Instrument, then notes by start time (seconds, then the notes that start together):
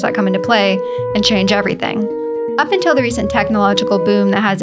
horn
0.00 B4
1.77 A#4
2.65 B4
3.10 C#5
3.53 B4